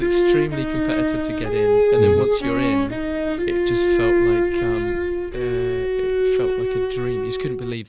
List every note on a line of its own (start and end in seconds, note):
0.00 0.48 F4
0.51 1.44 D#4
1.44 2.40 G#4
2.40 2.89 C#4
2.90 3.38 D#4
3.38 5.31 F4
5.32 7.73 F#4